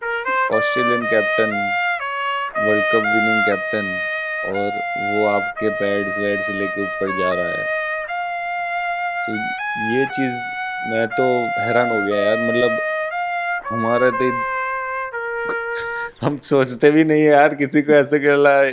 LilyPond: \new Staff \with { instrumentName = "trumpet" } { \time 4/4 \tempo 4 = 119 ais'8 c''8 d''4 dis''4 f''4 | cis''4 dis''4 f''4 dis''4~ | dis''4 f''2 dis''4~ | dis''2 cis''8 dis''4. |
f''2~ f''8 fis''8 gis''4 | fis''2 f''2 | dis''2 f''4 cis''4 | c''2 ais'2 | }